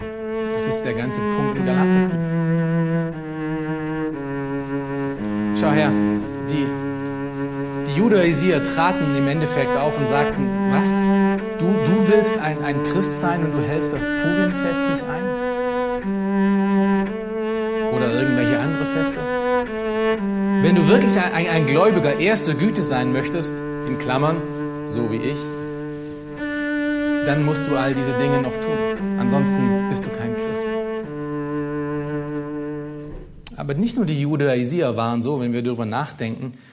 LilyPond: \new Staff \with { instrumentName = "cello" } { \time 4/4 \tempo 4 = 58 a4 gis8 fis8 e4 dis4 | cis4 gis,4 cis2 | cis'4 b8 a8 g4 a4 | d4. d'8 cis'8 b4 g8~ |
g8 a4 d'8 cis'8 b8 a8 g8~ | g8 a4 d2~ d8~ | d4. d'4 cis'8 b8 a8 | g4 a4 d2 | }